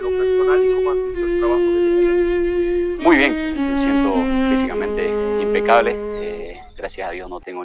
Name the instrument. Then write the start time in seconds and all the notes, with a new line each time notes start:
viola
0.00 F#4
1.14 F4
2.98 D#4
3.55 C#4
4.12 C4
4.70 G#3